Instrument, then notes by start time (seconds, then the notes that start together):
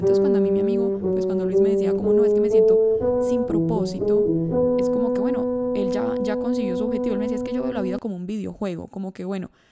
tuba
0.00 G3
1.02 F#3
1.51 G3
2.02 G#3
2.50 A3
3.00 B3
3.48 E3
3.73 F#3
4.00 G#3
4.24 E3
4.51 B3